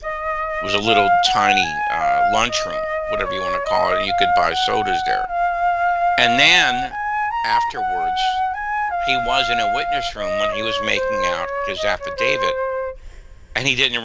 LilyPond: \new Staff \with { instrumentName = "flute" } { \time 4/4 \tempo 4 = 148 dis''2 f''4 fis''4 | gis''4 f''4 dis''2 | cis''4 dis''4 f''4 fis''4~ | fis''4 f''2. |
fis''4 gis''4 ais''4 fis''4~ | fis''4 gis''4 f''2~ | f''4 dis''4 cis''4 c''4 | cis''4 dis''8 cis''8 c''2 | }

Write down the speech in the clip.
It was a little tiny uh, lunchroom, whatever you want to call it, and you could buy sodas there. And then afterwards, he was in a witness room when he was making out his affidavit and he didn't